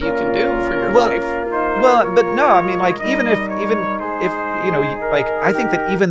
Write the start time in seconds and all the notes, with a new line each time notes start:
0.00 A#2 C#4 F4 A#4
0.97 A#3
1.50 D#4 C5
2.00 F4 A#4 C#5
2.50 G#3
2.98 G3 D#4 D#5
3.49 C#5
3.99 G#3 G#4 C5
4.99 D#3 A#4
5.53 G4